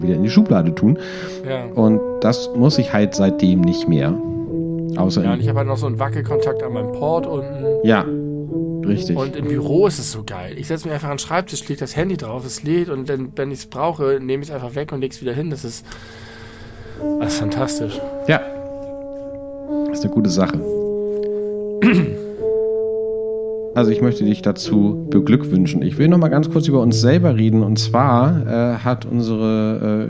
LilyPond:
\new Staff \with { instrumentName = "tuba" } { \time 4/4 \tempo 4 = 67 fis2 b4 cis'8 d'8 | e'4 e4 a,4 a8 b8 | cis'8 a8 d8 e8 fis8 d8 a4~ | a1~ |
a2. d'4 | cis'2 d'4 gis4~ | gis4 a4. gis8 fis8 e8 | d4 e4 a,2 | }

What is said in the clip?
wieder in die Schublade tun. Ja. Und das muss ich halt seitdem nicht mehr. Außer Ja, und ich habe halt noch so einen Wackelkontakt an meinem Port unten. ja, richtig. Und im Büro ist es so geil. Ich setze mich einfach an den Schreibtisch, lege das Handy drauf, es lädt und dann, wenn ich es brauche, nehme ich es einfach weg und lege es wieder hin. Das ist, das ist fantastisch. Ja. Das ist eine gute Sache. Also ich möchte dich dazu beglückwünschen. Ich will noch mal ganz kurz über uns selber reden. Und zwar äh, hat unsere